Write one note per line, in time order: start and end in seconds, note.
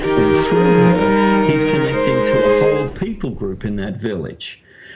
0.00 0.52 D#3
0.00 2.86 D#4
0.00 0.47 G4
0.00 1.92 A#4
0.47 0.98 F3
0.47 0.95 G#4
0.96 1.45 G3
0.96 2.38 A#4
1.45 1.91 D#3
1.91 2.87 G#3
1.91 2.87 C5
2.42 2.89 G#4